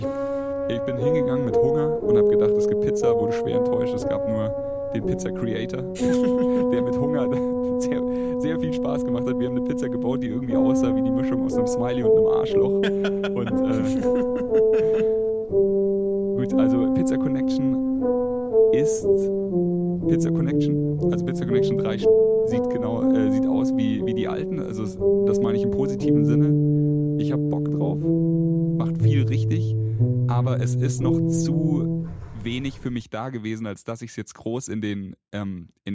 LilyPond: \new Staff \with { instrumentName = "tuba" } { \time 4/4 \tempo 4 = 60 cis'4 b8 ais8 gis4 ais8 b8 | cis'4 fis4 b2~ | b2~ b8 c'4 b8 | a8 g4 c'8 b8 a4 g8~ |
g8 c'4. b8 a8 g8 f8 | e8 d8 f8 g8 a8 b8 c'4 | fis4 g4 d2 | e4 a,4 b,4 e4 | }